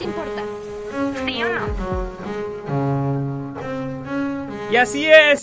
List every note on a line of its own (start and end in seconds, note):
0.03 0.91 G#3
0.91 1.13 C#4
1.13 1.34 C4
1.34 1.56 A#3
1.57 1.78 G#3
1.78 2.23 F#3
2.24 2.68 G#3
2.68 3.57 C#3
3.61 4.05 C4
4.05 4.48 C#4
4.48 5.37 G#3